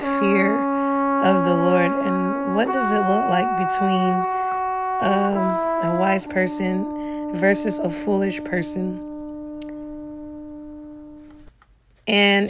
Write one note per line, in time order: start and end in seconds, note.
0.00 2.65 C#4
2.67 5.31 F#4
5.34 6.19 E4
6.19 11.48 D4